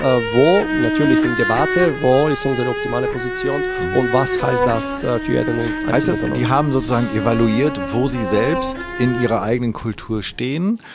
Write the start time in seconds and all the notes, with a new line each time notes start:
0.00 A#4
0.61 D#4
1.26 F4
1.59 F#4
1.88 G#4
3.14 F#4
4.39 B3
4.70 C#4
5.01 D#4
6.88 C#4
8.13 C4
8.75 F4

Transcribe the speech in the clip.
wo, natürlich in Debatte, wo ist unsere optimale Position mhm. und was heißt das äh, für jeden uns. Heißt das, die haben sozusagen evaluiert, wo sie selbst in ihrer eigenen Kultur stehen,